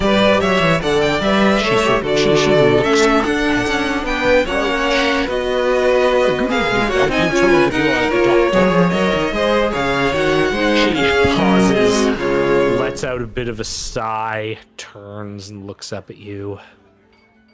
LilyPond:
<<
  \new Staff \with { instrumentName = "violin" } { \time 4/4 \tempo 4 = 148 d''4 e''4 fis''8 g''8 e''4~ | e''4 d''2 e''4 | fis''2 g''4 fis''4~ | fis''4 dis''2. |
f''4 fis''8 gis''4. fis''4 | cis''2 dis''2 | f''4 fis''2 f''4 | dis''2 cis''2 | }
  \new Staff \with { instrumentName = "violin" } { \time 4/4 b'4 cis''4 d''2 | cis''4 a'2.~ | a'2 b'4 cis''4~ | cis''4 b'2.~ |
b'4 cis''8 dis''8 cis''8 b'8 ais'4~ | ais'4 cis''2 c''4 | cis''2 c''4 gis'4 | ais'4 gis'8 fis'8 f'2 | }
  \new Staff \with { instrumentName = "viola" } { \time 4/4 g'2 a'4 b'4 | a'8 g'8 fis'2 cis'4 | d'2. cis'4~ | cis'4 fis'2. |
gis'4 fis'8 dis'8 f'4 dis'4 | f'4 gis'4 ais'4 gis'4~ | gis'4 fis'4 dis'4 cis'4~ | cis'4 c'4 gis2 | }
  \new Staff \with { instrumentName = "cello" } { \time 4/4 g4 fis8 e8 d4 g4 | a4 d2 a4 | d'4 cis'4 b4 ais4~ | ais4 b2. |
ais8 gis8 ais8 c'8 cis'4 dis'4 | ais4 fis8 f8 fis8 dis8 gis4 | cis4 dis4 gis4 cis'4 | fis4 gis4 cis2 | }
>>